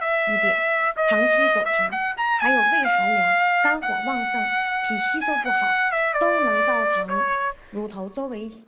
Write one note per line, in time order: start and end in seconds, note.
0.00 0.94 E5
0.96 1.65 D#5
1.65 1.88 E5
1.91 2.15 F#5
2.17 2.40 A#5
2.40 2.84 G#5
2.84 3.79 F5
3.81 5.20 F#5
5.20 5.44 G#5
5.44 5.91 F#5
5.91 6.13 E5
6.13 7.08 D5
7.08 7.55 C#5